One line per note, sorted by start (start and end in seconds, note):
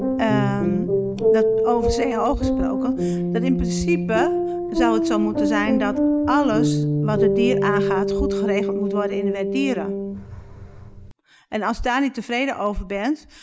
0.00 0.28 C4
0.28 0.58 C3
0.60 0.87 F3
0.87 1.17 G3
1.20 1.79 A3
1.79 2.39 A#3
2.40 2.96 C4
2.96 4.14 F3
4.14 4.73 F4
4.73 5.33 E4
5.34 5.64 D4
5.66 5.94 C4
5.94 6.51 D4
6.51 7.11 D3
7.14 10.12 G3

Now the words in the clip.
um, dat over CAO gesproken, dat in principe zou het zo moeten zijn dat alles wat het dier aangaat goed geregeld moet worden in de wet dieren. En als je daar niet tevreden over bent,